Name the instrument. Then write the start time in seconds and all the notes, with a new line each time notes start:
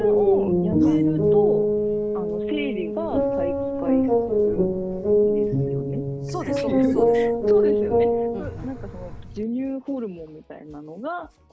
tuba
0.00 G#3
0.23 G3
0.46 F3
0.71 D#3
1.17 G#3
3.13 C#4
3.85 C4
4.08 A#3
4.29 G#3
4.57 F#3
5.03 G#3
5.51 C#3
6.47 C#4
6.70 C4
6.96 A#3
7.42 G#3
7.90 A#3